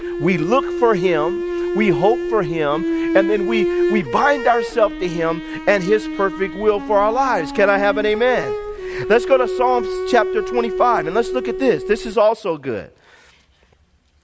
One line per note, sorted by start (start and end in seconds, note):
0.00 2.70 F4
2.70 3.35 E4
3.35 4.03 F4
4.04 4.71 A#4
4.71 6.74 D#4
6.74 8.09 C#4
8.10 8.77 G#4
8.77 12.13 F#4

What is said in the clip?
We look for Him, we hope for Him, and then we, we bind ourselves to Him and His perfect will for our lives. Can I have an amen? Let's go to Psalms chapter 25 and let's look at this. This is also good.